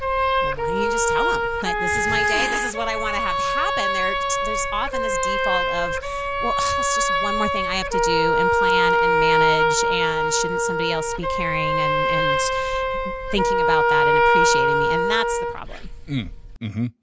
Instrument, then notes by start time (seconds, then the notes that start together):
oboe
0.00 C5
0.57 A#4
1.64 G#4
2.73 C#5
4.91 C5
6.01 C#5
7.90 A#4
11.22 C5
13.37 A#4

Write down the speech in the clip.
well, why don't you just tell them like this is my day, this is what I want to have happen? There, there's often this default of, well, that's just one more thing I have to do and plan and manage, and shouldn't somebody else be caring and and thinking about that and appreciating me? And that's the problem. Mm-hmm.